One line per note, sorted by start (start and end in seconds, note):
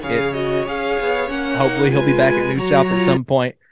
0.00 0.66 C#3
0.00 0.34 G#4
0.00 1.91 C#5
0.00 0.33 F5
0.33 0.66 F#4
0.33 0.65 D#5
0.66 0.99 C#4
0.66 1.27 G#4
0.66 1.29 F5
1.00 1.28 B3
1.27 1.91 A#3
1.27 1.59 C#4
1.27 1.91 F#5
1.59 1.88 D#4
1.88 2.55 G#3
1.88 2.52 F4
1.88 2.56 B4
1.88 2.54 G#5
2.56 3.17 F#3
2.56 2.89 F#4
2.56 3.17 C#5
2.56 3.17 A#5
2.91 3.17 F4